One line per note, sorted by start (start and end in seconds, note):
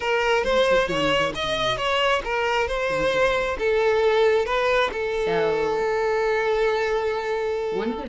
0.00 0.44 A#4
0.44 0.88 C5
0.88 1.32 C#5
1.34 1.77 D#5
1.77 2.22 C#5
2.24 2.67 A#4
2.67 3.57 C5
3.59 4.45 A4
4.45 4.90 B4
4.92 8.05 A4